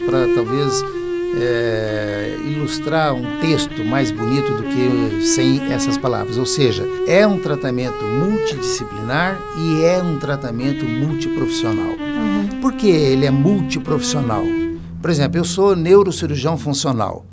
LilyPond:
\new Staff \with { instrumentName = "viola" } { \time 4/4 \tempo 4 = 130 f'4 g'4 f'2 | dis'2. d'4 | dis'4 gis'4 cis'4 e'4 | cis'4 fis'2.~ |
fis'4 gis'4 a'8 fis'8 gis'4~ | gis'2. dis'4 | e'2 d'4 c'4~ | c'2 b4 e'4 | }